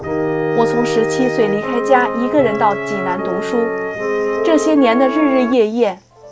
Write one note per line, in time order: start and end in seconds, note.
0.00 1.56 D#3
0.00 1.60 A#3
0.00 1.58 G4
0.00 2.37 D#5
1.56 2.35 G#3
1.56 2.39 C4
1.56 3.16 G#4
2.37 3.16 C#3
2.37 3.98 C#4
2.37 3.16 E5
3.16 3.95 F#3
3.16 3.95 A4
3.16 4.75 D#5
3.95 4.34 G#3
3.95 4.76 C4
3.95 4.76 G#4
4.34 5.53 A3
4.75 5.53 C#4
4.75 5.53 E4
4.75 5.53 C#5